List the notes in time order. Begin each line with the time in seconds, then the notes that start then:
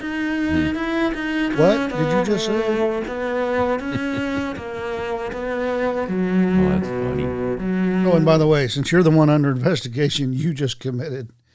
0.00 D#4
0.75 E4
1.14 D#4
1.54 C#4
1.90 B3
2.26 A3
3.07 B3
3.79 C#4
4.56 A#3
5.32 B3
6.08 F#3
6.81 B2
7.57 F#3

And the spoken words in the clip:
Hmm. What did you just say? Oh, that's funny. Oh, and by the way, since you're the one under investigation, you just committed